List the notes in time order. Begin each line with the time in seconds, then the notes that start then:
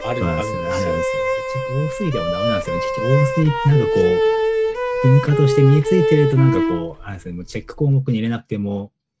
0.00 C5
2.11 D5
2.65 C5
3.45 A#4
3.70 A4
4.74 B4
5.29 G#4
5.84 A4
6.35 E4